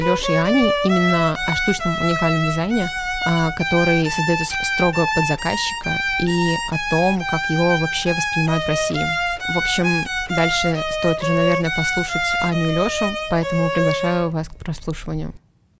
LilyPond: \new Staff \with { instrumentName = "violin" } { \time 4/4 \tempo 4 = 134 b'8 cis''8 d''4 e''4 fis''4 | e''2 fis''2 | g''4 a''4 g''4 a''4 | ais''4 g''4 ais''4 gis''4 |
g''2 gis''4 dis''4 | f''4 fis''4 gis''8 fis''8 f''4 | dis''4 cis''4 fis''4 f''4 | dis''2 cis''2 | }